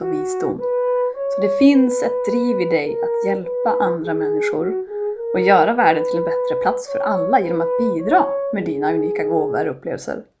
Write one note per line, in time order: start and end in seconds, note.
0.00 0.57 F#4
0.58 1.14 B4
1.14 1.71 C#5
1.71 2.84 B4
2.84 3.41 A#4
3.43 4.00 B4
4.01 4.57 G#4
4.57 4.86 F#4
4.87 5.15 G#4
5.15 5.72 A#4
5.72 6.85 B4
6.85 7.41 C#5
7.41 7.98 B4
7.98 8.55 C#5
8.57 9.71 G#4